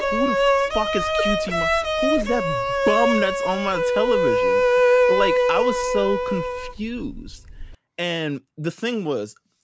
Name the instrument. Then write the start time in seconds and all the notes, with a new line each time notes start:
violin
0.00 C#5
0.70 D#5
1.50 E5
1.83 D#5
2.25 C#5
3.73 B4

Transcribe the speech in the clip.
Who the fuck is QT Marshall? Who was that bum that's on my television? Like, I was so confused. And the thing was,